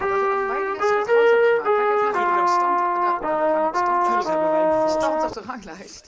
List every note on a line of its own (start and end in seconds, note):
0.00 0.78 G4
0.79 1.06 G#4
1.07 1.60 A#4
1.65 2.14 G#4
2.14 3.21 F4
3.23 3.73 D#4
3.73 4.24 F4
4.24 5.31 D#4